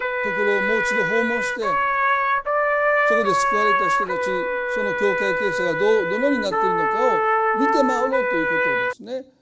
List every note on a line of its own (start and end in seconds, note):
0.00 1.61 B4
1.61 2.43 C#5
2.45 3.24 D5
3.24 4.05 C#5
4.08 6.50 B4
6.50 8.11 A4
8.11 8.92 B4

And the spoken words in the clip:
ところをもう一度訪問してそこで救われた人たちその教会形成がどどのようになっているのかを見て回ろうということをですね、